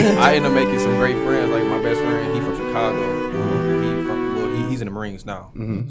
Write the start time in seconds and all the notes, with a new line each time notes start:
0.00 F#3 D4 A4 C5
0.36 G3 B4
0.72 G4
1.09 C#3 E4 A4
1.82 D3 D4 F#4
2.20 C#4
2.55 D#3 B3 B4
3.31 E3 G4
3.66 E4
4.04 B2 F#4
4.41 D#4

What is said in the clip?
I end up making some great friends. Like my best friend, he from Chicago. Um, Mm-hmm. he from well, he, he's in the Marines now. Mhm.